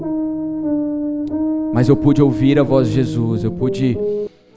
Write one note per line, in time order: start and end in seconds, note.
0.00 0.62 D#4
0.62 1.28 D4
1.30 2.62 D#4
2.64 3.27 D#3
3.27 3.59 F3
3.59 3.92 G3
3.94 4.26 G#3